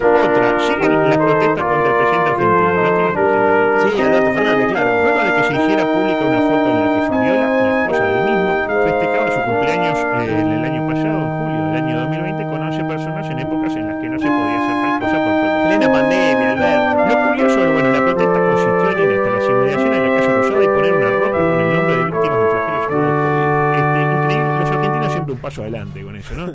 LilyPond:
<<
  \new Staff \with { instrumentName = "trumpet" } { \time 4/4 \tempo 4 = 76 ais'4. c''8 d''4 c''4 | ais'4 dis''4 f''4 g''4~ | g''4 gis''4 g''4 f''4~ | f''4 g''2.~ |
g''2 gis''4 g''4 | gis''4 g''8 f''8 e''4 d''4~ | d''4 e''4 d''4 e''4 | cis''4 d''2. | }
  \new Staff \with { instrumentName = "horn" } { \time 4/4 f'4 g'8 a'8 ais'4 a'4 | ais'4 g'8 dis'8 ais'2~ | ais'4 c''4 g'4 c''4 | ais'1~ |
ais'1 | c''4 d''4 c''2 | b'4 c''4 b'2 | a'1 | }
  \new Staff \with { instrumentName = "trombone" } { \time 4/4 d'4 dis'4 f'4. dis'8 | d'4 dis'8 gis'8 d'4 dis'4~ | dis'1 | d'4 dis'2.~ |
dis'2 f'4 dis'4~ | dis'4 d'4 g'4 a'4 | g'1 | e'4 fis'2. | }
  \new Staff \with { instrumentName = "tuba" } { \time 4/4 ais4 dis4 ais4 f4 | g4 c'4 ais4 dis'4 | d'4 c'4 ais4 gis4 | ais4 dis2.~ |
dis4 dis'4 d'4 dis'4 | c'4 b4 c'4 f4 | g4 c'4 g4 e4 | a4 d2. | }
>>